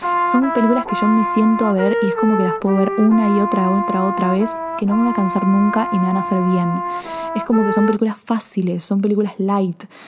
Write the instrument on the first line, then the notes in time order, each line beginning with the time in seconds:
trombone
0.02 F4
0.42 E4
0.88 F4
1.78 A#4
2.16 A4
2.67 G4
3.10 F4
4.39 E4
4.90 F4
7.04 E4
7.52 A4